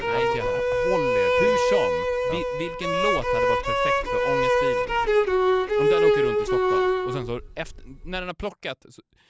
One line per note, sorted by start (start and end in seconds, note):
0.00 0.39 A#4
0.39 2.80 B4
2.80 3.21 C#5
3.22 3.63 B4
3.63 4.03 C#5
4.05 4.86 B4
4.86 5.06 A#4
5.06 5.26 G#4
5.27 5.67 F#4
5.68 6.46 G#4
6.46 7.27 F#4